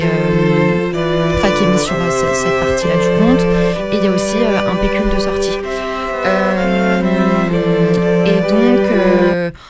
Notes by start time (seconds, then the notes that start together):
0.00 F3 F4 A4 C5
0.92 E3 B4 D5
1.42 D3
1.85 C3 G4 C5 E5
2.81 F3 A4 D5
3.74 G3 G4 B4
5.63 C4 C5 E5
6.10 B3
6.56 A3 C4 F5
6.99 G3 E5
7.49 F3 A4 D5
8.40 G3 G4 B4
8.90 F4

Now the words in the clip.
est... Enfin, qui est mis sur euh, ce- cette partie-là du compte. Et il y a aussi euh, un pécule de sortie. Euh, et donc, euh,